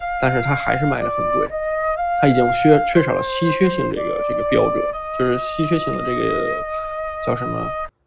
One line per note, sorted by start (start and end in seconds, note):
0.00 0.98 F5
0.99 1.48 D5
1.49 1.96 D#5
1.96 2.94 F5
2.94 3.93 C5
3.95 4.92 D5
4.92 7.87 D#5